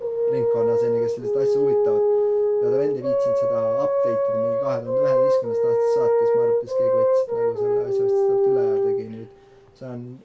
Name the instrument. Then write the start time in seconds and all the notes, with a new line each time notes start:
horn
0.00 A#4
1.21 G#4
3.01 C#5
4.85 C5
5.43 A#4
6.67 C5
7.28 A#4
7.55 G#4
7.84 G4